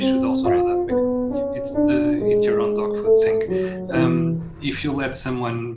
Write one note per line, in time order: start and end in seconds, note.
0.00 0.43 C4
0.44 0.87 F4
0.89 1.30 B3
1.30 1.74 C#4
1.74 2.18 D4
2.20 3.04 G#3
3.04 3.47 A3
3.48 3.92 F#3
3.92 4.36 E3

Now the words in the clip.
should also right. know that because it's the eat your own dog food thing. Um, if you let someone